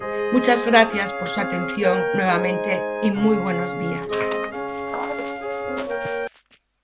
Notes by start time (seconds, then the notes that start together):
0.00 G#3 G#4 C5 D#5
0.89 C#4 C#5 F5
1.35 C4
1.79 A#3 A#4 G5
2.25 G#3 D#4 C5 G#5
3.13 C#3 C#4 G#4 F5
4.07 G#3 C4 D#5
4.50 C#4 F5
5.40 G#4 C#5
5.67 C4
5.86 A#3 A#4 G5